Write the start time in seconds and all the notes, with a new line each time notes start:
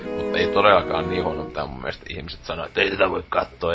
0.00 G#3 B3 D#4 G#4
0.76 D#3 A#3 F#4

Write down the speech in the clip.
Mutta ei todellakaan niin huono, mitä mun mielestä ihmiset sanoo, että ei tätä voi katsoa